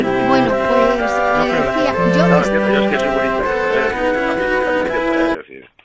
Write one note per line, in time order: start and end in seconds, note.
0.00 0.49 C3
0.00 0.49 E4
0.00 0.47 G4
0.00 0.50 C5
0.47 0.98 C4
0.47 1.93 G4
0.47 0.96 C5
0.47 0.97 E5
0.97 1.47 B3
0.97 1.48 D5
0.97 1.46 F5
1.46 1.96 C4
1.46 2.42 C5
1.46 1.95 E5
1.93 2.42 F3
1.93 2.42 A4
1.93 2.91 D5
2.42 2.91 G3
2.42 3.42 G4
2.42 2.91 B4
2.91 3.42 C4
2.91 3.91 C5
2.91 3.40 E5
3.43 3.68 B3
3.43 3.92 A4
3.43 4.88 F#5
3.68 3.90 A3
3.90 4.14 B3
3.90 4.14 D#4
3.90 5.35 B4
4.14 4.38 C#4
4.14 4.39 E4
4.38 4.62 D#4
4.38 4.61 F#4
4.61 4.87 B3
4.61 4.85 D#4
4.87 5.35 E4
4.87 5.35 G#5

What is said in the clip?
bueno, pues No le decía, casualidades. yo No, lo entiendo, yo es que soy buenista en esto, ¿eh? También, también lo entiendo, ¿eh? Es decir,